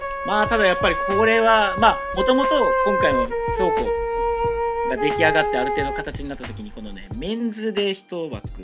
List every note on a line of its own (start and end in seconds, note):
0.00 2.16 C#5
2.16 3.26 C5
3.29 3.56 A#4
3.56 3.84 A4
3.84 4.94 A#4
4.96 6.06 G#4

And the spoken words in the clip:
まあただやっぱりこれはまあもともと今回の倉庫が出来上がってある程度形になった時にこのねメンズで一枠